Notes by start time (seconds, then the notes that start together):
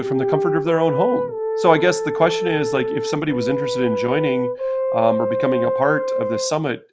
0.00 G4
0.65 B4
1.28 A4
3.28 B4
4.58 C5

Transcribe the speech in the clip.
it from the comfort of their own home. So i guess the question is like if somebody was interested in joining um, or becoming a part of the summit